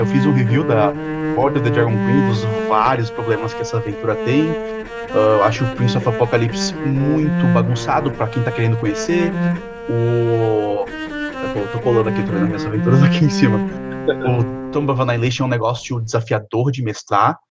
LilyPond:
\new Staff \with { instrumentName = "cello" } { \time 4/4 \tempo 4 = 127 g4 d4 dis4 d4 | g4 a4 ais2~ | ais16 a2 ais8 c'8 d'8 c'16~ | c'16 g8 a8 ais8 g8 dis8 c8 f8.~ |
f16 ais,4 ais4. a8 g8 f16~ | f16 ais2~ ais8. dis'8 d'8 | c'8 ais8 gis8 g8 f8 dis8 f4 | g4 c2. | }